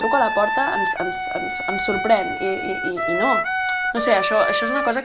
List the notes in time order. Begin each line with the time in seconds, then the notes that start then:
0.00 A5
0.96 F#5
2.95 E5
3.44 F#5
3.95 D5